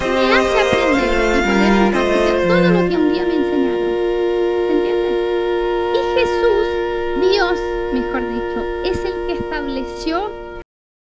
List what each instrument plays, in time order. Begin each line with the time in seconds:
0.00 cello C4, viola G4, violin C5 D#5
0.47 cello A#3
0.93 viola F4, violin F5
0.99 cello A3
1.44 cello G3, violin A#4
1.93 cello A3, violin C5 D#5
2.39 cello F3, violin D5
2.88 cello A#3, violin A#4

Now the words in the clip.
me hace aprender y poner en práctica todo lo que un día me enseñaron. ¿Se entiende? Y Jesús, Dios, mejor dicho, es el que estableció